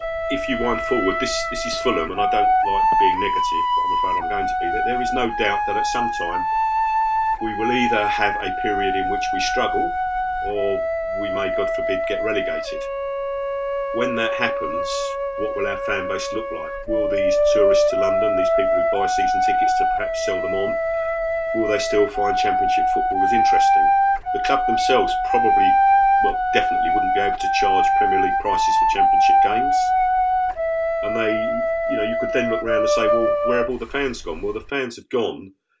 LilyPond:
\new Staff \with { instrumentName = "flute" } { \time 4/4 \tempo 4 = 57 e''2 fis''8 a''8 b''4 | fis''4 gis''4 a''4 gis''4 | fis''2 e''2 | cis''1 |
d''4 e''4 fis''4 e''4~ | e''4 fis''4 g''4 fis''4 | g''4 fis''4 g''4 a''8 g''8 | fis''4 e''2 d''4 | }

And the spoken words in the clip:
if you wind forward, this this is Fulham, and I don't like being negative, but I'm afraid I'm going to be. That there is no doubt that at some time we will either have a period in which we struggle, or we may, God forbid, get relegated. When that happens, what will our fan base look like? Will these tourists to London, these people who buy season tickets to perhaps sell them on, will they still find Championship football as interesting? The club themselves probably, well, definitely wouldn't be able to charge Premier League prices for Championship games. And they, you know, you could then look around and say, well, where have all the fans gone? Well, the fans have gone